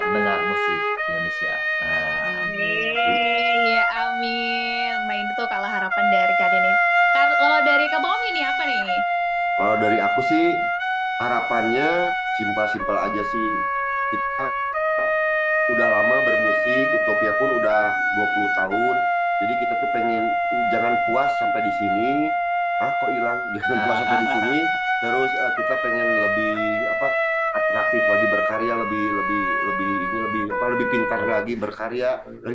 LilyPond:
\new Staff \with { instrumentName = "trumpet" } { \time 4/4 \tempo 4 = 61 gis'4 dis''2 f''4 | fis''2 f''2 | fis''4 f''2 fis''4~ | fis''4 cis''2 dis''4~ |
dis''2 fis''4 f''4~ | f''1 | fis''2 dis''4 e''4 | dis''4 cis''2 b'4 | }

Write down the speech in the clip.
pendengar musik Indonesia. Nah, Yeay, ya amin. Nah ini tuh kalau harapan dari Kak Denny. Kar- Kalau dari Kak Tommy nih apa nih? Kalau dari aku sih harapannya simpel-simpel aja sih. Kita udah lama bermusik, Utopia pun udah 20 tahun. Jadi kita tuh pengen jangan puas sampai di sini. Ah, kok hilang? Jangan puas sampai di sini. Terus eh, kita pengen lebih apa? Atraktif lagi berkarya lebih lebih lebih ini lebih apa lebih pintar lagi berkarya dan